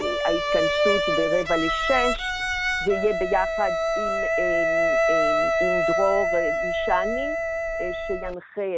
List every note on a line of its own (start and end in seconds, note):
0.00 1.45 D5
1.45 2.18 E5
2.18 2.89 F#5
2.89 8.31 E5